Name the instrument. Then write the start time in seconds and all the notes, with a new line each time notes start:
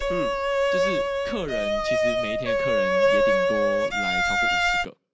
violin
0.00 C#5
1.48 D#5
2.45 C#5
3.90 F5